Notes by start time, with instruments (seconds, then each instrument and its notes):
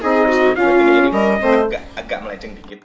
0.00 bassoon C4, saxophone D#4, viola G#4, trumpet D#5
0.28 viola F#4
0.55 saxophone C#4, bassoon C#4, viola F4, trumpet F5
1.11 bassoon G3, viola A#4, trumpet D#5
1.39 bassoon A3, saxophone C4, viola C5